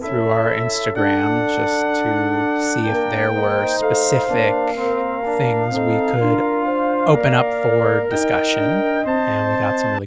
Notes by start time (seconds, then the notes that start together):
0.00 C#4 E4 A4 E5
0.94 D4 F#5
2.83 A#3 A#4 G5
3.33 D#4 C5
3.79 A3 F5
4.28 A#3 D4
4.74 C4 A#4
5.25 D4
5.69 C4 D#4 A4
6.17 D4 F4 A#4
6.65 C5
7.12 A#3 A#4 D5
8.10 D#4 D#5 G5
8.56 D4
9.04 C4 C5 A5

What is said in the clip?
through our Instagram just to see if there were specific things we could open up for discussion. And we got some really